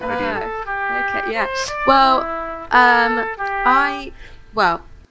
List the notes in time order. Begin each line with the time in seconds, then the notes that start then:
0.00 B4
0.34 A4
0.65 G4
1.34 C5
1.67 D5
1.99 E4
2.71 A4
3.37 G4